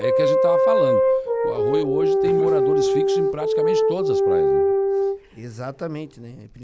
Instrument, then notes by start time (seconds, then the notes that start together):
horn
0.00 C5
1.26 A#4
1.54 G#4
1.83 G4
3.38 A4
3.96 G4